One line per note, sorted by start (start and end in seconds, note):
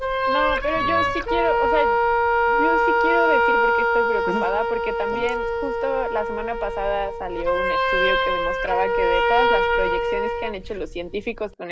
0.00 0.61 C5
0.61 1.23 C#5
1.26 7.44 A#4
7.44 8.68 C5
8.68 10.54 A#4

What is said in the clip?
No, pero yo sí quiero, o sea, yo sí quiero decir por qué estoy preocupada, porque también justo la semana pasada salió un estudio que demostraba que de todas las proyecciones que han hecho los científicos con